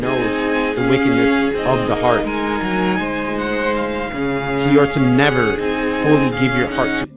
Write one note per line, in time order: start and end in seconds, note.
0.00 0.75 C4
0.00 0.76 D#4
0.00 2.22 G#4
0.00 0.75 G#5
0.75 1.49 C#4
0.75 1.53 C#4
0.75 1.50 F5
1.54 1.91 C4
1.54 4.13 D#4
1.54 2.26 D#5
1.91 2.24 A#3
2.24 2.61 G#3
2.24 2.99 A#4
2.24 3.37 G#5
2.62 2.98 F#3
2.98 4.09 G#3
2.98 4.10 C5
3.37 3.74 F#5
3.75 5.20 F5
4.12 4.84 C#3
4.12 5.57 C#4
4.12 7.04 G#4
4.84 5.58 C#4
5.20 5.57 F#5
5.57 6.33 C4
5.57 6.31 D#4
5.57 6.31 G#5
6.31 7.04 C#4
6.31 6.69 C#4
6.31 6.68 F5
6.69 7.04 D#4
6.69 7.04 F#5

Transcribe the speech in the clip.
knows the wickedness of the heart. So you are to never fully give your heart to